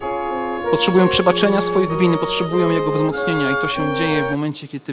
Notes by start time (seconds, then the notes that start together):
0.00 C#4 F4 G#4 C#5
0.29 C4
0.63 A#3 A#4
0.94 F#4 C5
1.23 F3 G#4 C#5
1.86 F#3 A#4 D#5
2.48 G#3 G#4 C5
3.11 C#4 C#5 F5
3.73 C4 A#4 G5
4.07 A#3